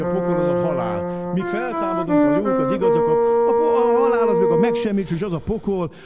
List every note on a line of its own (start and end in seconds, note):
0.00 1.38 F3
1.38 1.70 F4
1.70 2.05 E4
2.07 2.42 D4
2.43 2.78 C4
2.80 4.89 A#3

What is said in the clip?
a pokol az a halál. Mi feltámadunk, az jók, az igazak, a, a, a halál az meg a megsemmisülés, és az a pokol,